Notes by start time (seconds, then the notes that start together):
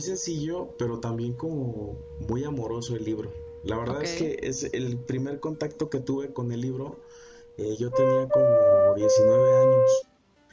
0.00 A#4
7.92 C5
8.29 D5
9.00 C5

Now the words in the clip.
sencillo, pero también como muy amoroso el libro. La verdad es que es el primer contacto que tuve con el libro. Eh, yo tenía como 19 años.